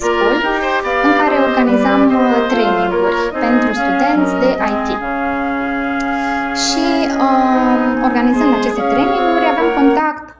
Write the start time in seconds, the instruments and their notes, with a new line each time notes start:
0.00 bassoon A#3, clarinet F4, oboe A#4, flute D5
0.41 bassoon D#4, clarinet G4, flute G5
0.61 oboe C5
0.82 bassoon B3, oboe D5, flute F5
1.25 bassoon C4, oboe C5, flute D#5
1.65 bassoon G3, oboe B4, flute D5
2.09 bassoon C4, oboe C5, flute D#5
2.29 bassoon A#3
2.48 bassoon A3, clarinet F4, flute F5
2.90 bassoon A#3, oboe A#4, flute C#5
3.30 bassoon C4, clarinet D#4, oboe G#4, flute D#5
3.75 clarinet C#4, bassoon C#4, flute F5
4.14 bassoon F#3, oboe A#4, flute D#5
4.56 bassoon G#3, clarinet C4, oboe G#4
4.99 bassoon C#3, clarinet C#4, flute F5
6.67 bassoon C#4
7.06 flute D#5
7.48 bassoon C4, clarinet D#4
7.94 flute G#5
8.31 bassoon G#3, clarinet G#4, oboe C5
8.74 bassoon C#4, oboe C#5, flute F5
9.15 bassoon C4
9.57 bassoon A#3, clarinet A#4, flute F#5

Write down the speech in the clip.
School în care organizam uh, traininguri pentru studenți de IT. Și um, organizând aceste traininguri aveam contact